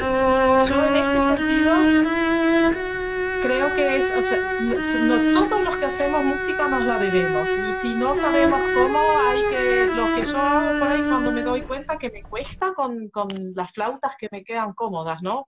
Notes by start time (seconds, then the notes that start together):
0.00 C4
0.68 C#4
1.36 D#4
2.04 E4
2.73 F#4
4.75 D#4
5.45 F#4
8.17 E4
8.52 F#4
8.86 G#4
9.53 F#4
9.87 E4
10.24 D4